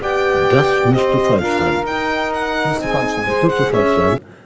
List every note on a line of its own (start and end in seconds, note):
0.00 0.93 B3
0.00 1.38 G4
0.00 0.94 D5
0.00 0.93 G5
0.93 1.40 C4
0.93 1.41 C5
0.93 1.38 D#5
1.38 1.83 D4
1.38 1.84 F4
1.38 2.81 A#4
1.38 1.84 F5
1.83 2.76 D#4
1.83 3.26 D#4
1.83 2.33 G5
2.33 2.80 F#5
2.78 3.23 C4
2.78 3.25 G#4
2.78 3.49 G#5
3.23 3.70 G#3
3.23 4.18 G#4
3.23 3.70 C5
3.49 3.72 F#5
3.70 4.18 C#4
3.70 4.17 C#5
3.70 4.18 E5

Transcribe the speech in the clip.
Das müsste falsch sein. Müsste falsch sein. Das müsste falsch sein.